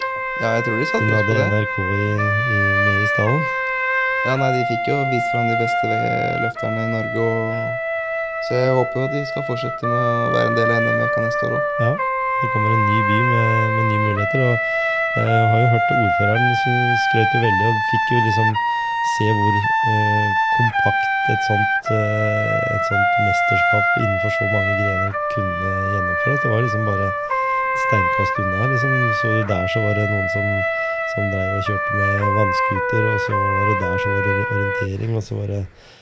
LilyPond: \new Staff \with { instrumentName = "trumpet" } { \time 4/4 \tempo 4 = 55 c''2 d''4 c''4 | f''2 e''2~ | e''4 d''2 c''4~ | c''4 e''4 f''4 g''4 |
a''4 ais''4 a''4 g''4 | e''4 f''4 e''4 d''4~ | d''4 c''4 d''4 e''4~ | e''4 d''8 c''8 b'8 c''8 b'4 | }